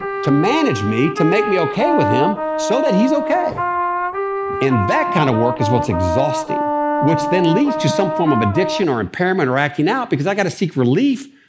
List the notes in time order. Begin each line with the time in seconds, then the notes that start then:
0.00 G4
1.16 G#4
1.77 D4
2.36 D#4
3.56 F4
4.13 G4
4.70 F4
5.30 D#4
5.57 D4
5.91 D#4
6.47 D4
7.66 D#4
8.25 F4
8.53 D#4